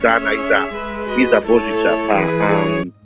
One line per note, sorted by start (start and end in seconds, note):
0.00 0.70 C#4
0.00 1.06 G#4
0.00 0.71 C#5
0.00 1.07 E5
0.70 1.41 G#3
0.70 1.42 B4
1.06 1.41 F#4
1.06 1.42 D#5
1.42 2.12 A3
1.42 2.83 E4
1.42 2.12 A4
1.42 2.14 C#5
2.12 2.83 E3
2.12 2.83 G#4
2.12 2.50 B4
2.51 2.83 C#5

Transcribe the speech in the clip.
dana iza, iza Božića. Pa um,